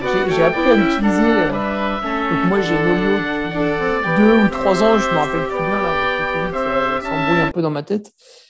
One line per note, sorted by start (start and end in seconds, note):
0.00 0.26 B3
0.00 0.51 F#4
0.00 0.25 D5
0.00 0.29 F#5
0.26 0.53 A3
0.26 0.51 C#5
0.26 1.02 G5
0.52 0.76 B3
0.52 0.99 E4
0.52 0.76 D5
0.76 1.01 C#4
0.76 1.01 E5
0.99 1.99 D4
0.99 1.49 D4
0.99 1.51 A4
0.99 1.52 F#5
1.49 1.99 G3
1.49 2.02 B4
1.49 2.50 E5
2.01 2.51 A3
2.01 2.51 C#4
2.01 3.49 A4
2.50 3.51 D3
2.50 3.52 D4
2.50 4.00 F#5
3.49 3.77 D4
3.49 4.02 A4
3.49 4.49 D5
3.78 4.03 C4
4.02 4.48 B3
4.02 7.27 G4
4.02 4.51 G5
4.48 5.48 C4
4.48 5.49 C5
4.48 5.51 E5
5.49 6.51 B3
5.49 6.49 D5
5.49 6.53 G5
6.51 7.01 C4
6.51 7.01 C5
6.51 7.03 E5
7.01 7.51 C#4
7.01 7.51 E5
7.01 7.51 A5
7.27 7.51 E4